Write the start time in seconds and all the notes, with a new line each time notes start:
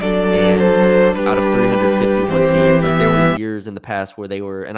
0.00 F#3 D4 A4 D5
0.58 C5
1.13 G3 G4 B4
2.27 E3 C4 C5
2.81 B3 E5